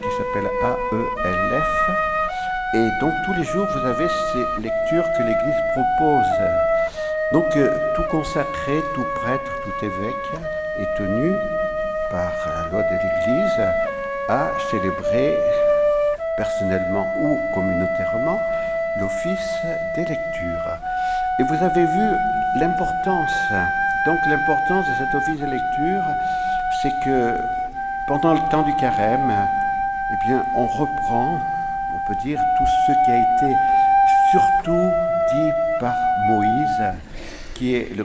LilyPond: \new Staff \with { instrumentName = "flute" } { \time 4/4 \tempo 4 = 52 b'4 dis''4 fis''4 dis''4 | e''4 fis''8 e''8 dis''4 cis''4~ | cis''4 dis''2 e''4 | cis''4 d''4 e''2~ |
e''2 fis''2 | g''2 fis''2 | g''1 | fis''4 g''4 e''4 fis''4 | }